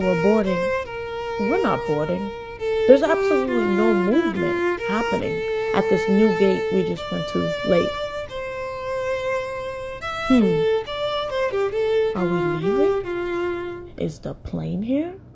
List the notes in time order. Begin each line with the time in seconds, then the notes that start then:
0.00 A#4
0.45 C5
0.85 A#4
2.58 A4
3.05 G4
3.48 F4
4.12 E4
4.35 F4
4.78 A#4
5.22 A4
6.96 D5
8.29 C5
10.01 E5
10.41 A4
10.86 D5
11.29 C5
11.51 G4
11.72 A4
12.17 F4
12.61 G4
13.04 F4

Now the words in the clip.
we're boarding. We're not boarding. There's absolutely no movement happening at this new gate we just went to late. Hmm. Are we leaving? Is the plane here?